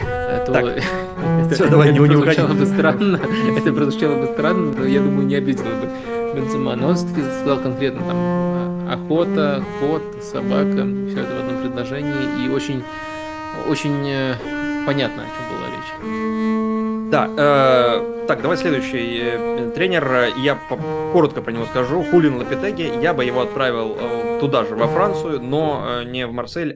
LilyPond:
\new Staff \with { instrumentName = "double bass" } { \time 4/4 \tempo 4 = 75 b4 fis8 e8 d4 g4 | a4 ais8 a8 g4 c'8 ais8 | a8 f8 c'4 f4. g8 | gis4 g4 c'4 d'4 |
dis'2 d'4 dis'4 | a2 ais4 c'4 | ais4 dis'4 dis4 dis'8 d'8 | c'8 ais8 gis4 ais4 dis4 | }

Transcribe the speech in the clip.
то так, это, все, давай, это не, прозвучало не бы странно. это прозвучало бы странно, но я думаю, не обидело бы Бензема. Но он все-таки сказал конкретно там а, охота, кот, собака, все это в одном предложении и очень, очень э, понятно, о чем была речь. Да, э, так, давай следующий э, тренер. Я по коротко про него скажу. Хулин Лапитеги, я бы его отправил э, туда же, во Францию, но не в Марсель,